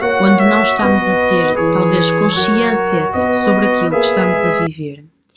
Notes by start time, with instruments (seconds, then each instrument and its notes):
0.00 tuba A#3, trombone F#4, horn C#5, trumpet F#5
0.39 trumpet E5
0.77 tuba B3, horn B4, trumpet D#5
1.55 tuba E3, trombone G#4, trumpet C#5
2.35 tuba F#3, trombone F#4, horn A#4
3.12 tuba B3, horn B4, trumpet D#5
3.91 tuba A#3, trombone G#4, trumpet E5
4.30 tuba G#3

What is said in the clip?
onde não estamos a ter, talvez, consciência sobre aquilo que estamos a viver